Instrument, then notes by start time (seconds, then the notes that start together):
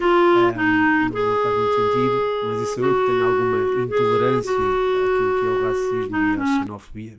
clarinet
0.00 F4
0.54 D#4
1.12 G#4
2.79 F#4
3.88 G#4
4.43 F#4
6.09 D#4
6.36 C#4